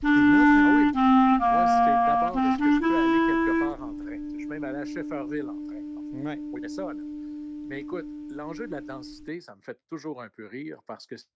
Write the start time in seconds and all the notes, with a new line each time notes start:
0.03 D4
0.94 C4
1.39 A#3
2.33 C4
2.58 D4
2.80 E4
3.73 D4